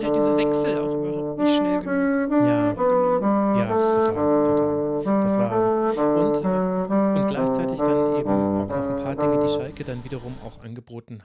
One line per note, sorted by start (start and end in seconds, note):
0.00 1.36 D3
1.36 1.82 D4
1.85 2.29 C#4
2.29 2.74 D4
2.76 3.20 B3
3.20 3.66 G3
3.67 4.13 A3
4.13 5.04 D3
5.04 5.48 G3
5.48 5.94 A3
5.95 6.41 D3
6.42 6.88 F#3
6.88 7.33 G3
7.33 7.76 C3
7.76 8.22 D3
8.24 8.68 G2
8.68 9.13 C#3
9.16 9.62 D3